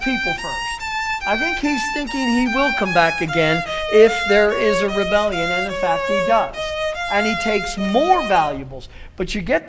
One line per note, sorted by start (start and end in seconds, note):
0.00 0.38 G5
0.38 0.78 A#5
0.79 1.20 A5
1.20 1.61 G5
1.63 2.04 A5
2.07 2.45 A#5
2.45 2.84 G5
2.84 3.25 G#5
3.28 3.66 F5
3.66 4.06 D#5
4.06 4.47 F5
4.50 4.88 C#5
4.88 5.29 D#5
5.32 5.68 F5
5.68 6.50 C#5
6.53 6.94 D#5
6.94 7.76 F5
7.77 8.59 D#5